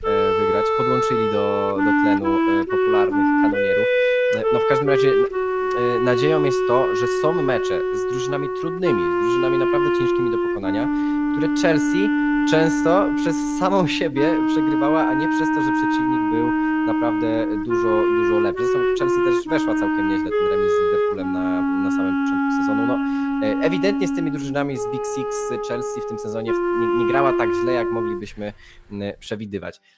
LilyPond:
\new Staff \with { instrumentName = "clarinet" } { \time 4/4 \tempo 4 = 68 a'2 d'8 e'8 fis'8 d'8 | b'4 a'8 g'8 fis'2~ | fis'2 f'2 | d'1 |
dis'1 | f'4 fis'8 f'8 dis'4 gis'4 | cis'1 | gis'2 f'2 | }